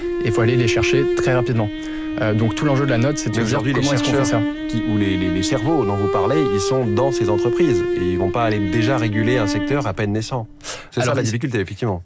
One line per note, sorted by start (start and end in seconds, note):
0.00 1.52 F4
1.53 3.81 D#4
3.81 4.54 D4
4.54 5.68 D#4
5.68 6.82 G4
6.84 8.35 F4
8.36 9.11 D#4
9.11 9.87 D4